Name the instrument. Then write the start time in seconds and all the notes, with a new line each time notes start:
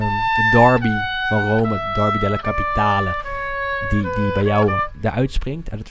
oboe
0.00 A5
0.81 F#5
1.63 E5
2.43 D5
3.24 C#5
4.03 B4
4.44 C#5
4.67 D5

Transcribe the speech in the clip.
ehm, de derby van Rome, de derby della Capitale... Die, die bij jou eruit springt uit het